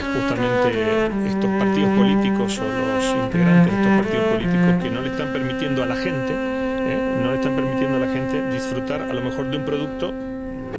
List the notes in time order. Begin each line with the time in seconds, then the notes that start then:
0.00 C#4
0.36 B3
0.74 A3
1.10 G3
2.56 C4
3.32 F3
3.68 G3
4.03 A3
4.43 F3
4.80 C4